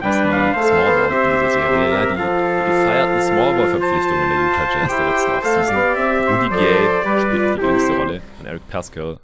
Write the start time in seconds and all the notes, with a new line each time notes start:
0.00 G3 D4 B4 G5
0.31 F5
0.52 A3 A4 C5
0.84 B3
1.08 C4 G4 E5
1.65 C3
1.90 A#4
2.16 F3 F4 A4 F5
3.80 C5 A5
4.33 F4
4.87 E4 G4 G5
5.41 A3 A4 F5
5.67 G4 D5
5.73 B3
5.95 C4 E5
6.26 C5
6.49 F3 A4 D5
7.02 G3 G4 B4
7.31 F4
7.57 C3 E4 G4 C5